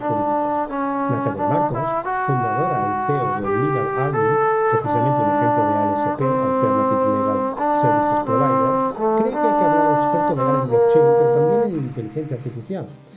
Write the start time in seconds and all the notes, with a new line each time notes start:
0.00 D4
0.68 C#4
1.36 D4
1.74 E4
2.05 F#4
3.44 G4
4.13 A4
4.83 D4
6.18 C4
7.58 D4
8.25 C4
8.97 A3
9.32 D4
10.35 C4
10.67 A#3